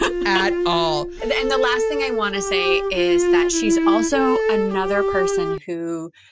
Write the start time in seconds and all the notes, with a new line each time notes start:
0.00 F4
1.19 A4
2.33 G4
2.96 F4
3.52 E4
4.11 A4
4.70 G4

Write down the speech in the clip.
at all. And the last thing I want to say is that she's also another person who